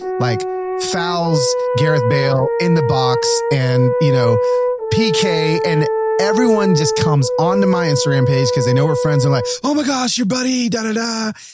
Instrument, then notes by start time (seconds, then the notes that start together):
horn
0.00 F#4
1.21 B4
2.38 A#4
3.59 B4
4.78 A4
7.20 B4